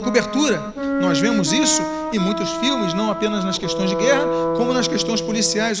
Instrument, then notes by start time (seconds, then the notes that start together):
bassoon
0.00 G#3
0.75 C#4
1.44 D#4
2.16 E4
3.61 E3